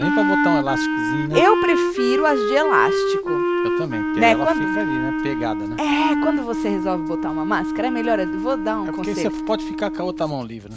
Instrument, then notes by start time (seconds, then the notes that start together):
clarinet
0.00 D4
0.64 D#4
1.30 F4
1.94 G4
2.26 G#4
2.60 G4
3.23 F4
3.87 D#4
5.83 D4
6.45 D#4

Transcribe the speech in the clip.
nem pra botar um elásticozinho, né? Eu prefiro as de elástico. Eu também, porque Né, aí ela quando- fica ali, né? Pegada, né? É, quando você resolve botar uma máscara, é melhor. eu Vou dar um É porque conselho. você pode ficar com a outra mão livre, né?